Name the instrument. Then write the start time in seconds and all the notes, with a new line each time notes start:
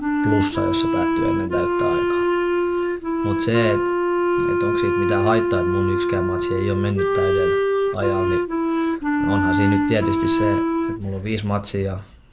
clarinet
0.00 D4
0.52 E4
1.48 F4
3.01 E4
3.50 F4
6.95 G4
8.00 F4
8.47 E4
9.01 D4
9.98 E4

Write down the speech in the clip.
plussa, jos se päättyy ennen täyttää aikaa. Mutta se, että, että onko siitä mitään haittaa, että mun yksikään matsi ei ole mennyt täydellä ajalla, niin onhan siinä nyt tietysti se, että mulla on viisi matsia ja